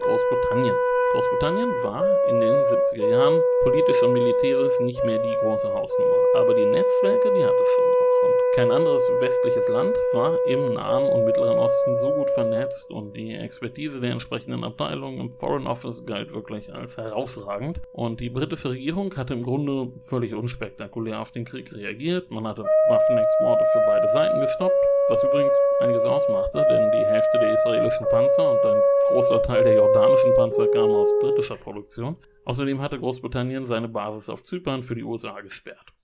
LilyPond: \new Staff \with { instrumentName = "horn" } { \time 4/4 \tempo 4 = 61 b'2 cis''4 b'4~ | b'4 cis''4 b'2~ | b'2. cis''4~ | cis''4 b'2.~ |
b'1~ | b'2. dis''4~ | dis''4 cis''2 dis''4~ | dis''8 cis''4. c''4 gis'4 | }